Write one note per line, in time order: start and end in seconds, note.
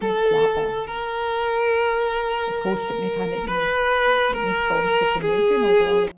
0.01 0.86 A4
0.86 3.47 A#4
3.47 4.33 B4
4.33 5.20 A#4
5.21 6.08 G#4